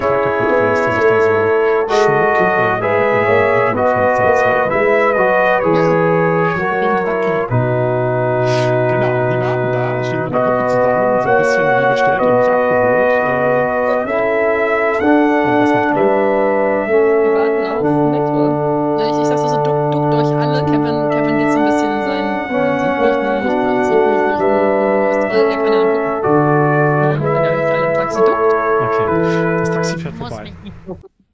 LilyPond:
<<
  \new Staff \with { instrumentName = "trumpet" } { \time 4/4 \tempo 4 = 64 cis''2 dis''4 e''4 | dis''4 e''8 dis''8 cis''2 | b'2. dis''4 | fis''4 dis''2 e''4 |
fis''4 e''2 fis''4~ | fis''2~ fis''8 e''8 fis''4~ | fis''2 e''2 | d''4 e''4 cis''4 b'4 | }
  \new Staff \with { instrumentName = "horn" } { \time 4/4 gis'4 a'2 b'8 cis''8 | b'2. ais'4 | fis'2. b'4 | cis''4 b'2 a'4~ |
a'4 b'4 a'2~ | a'1 | cis''4 fis'4 b'4 a'4~ | a'4 b'4 a'2 | }
  \new Staff \with { instrumentName = "trombone" } { \time 4/4 e'2 fis'4 gis'4 | fis'4 e'8 fis'8 gis'4 fis'8 e'8 | dis'2. fis'4~ | fis'2. e'4 |
d'2 cis'4 d'4~ | d'1 | cis'4 d'2 cis'4 | fis'4 e'2. | }
  \new Staff \with { instrumentName = "tuba" } { \time 4/4 cis'8 b8 a4 gis8 fis8 gis8 ais8 | b8 ais8 gis8 fis8 e4 fis4 | b,2. b4 | ais4 b2 cis'4 |
d'4 g4 a4 d4~ | d2 d'4. cis'8 | b8 ais8 b8 a8 g4 a4 | d4 gis4 a4 e4 | }
>>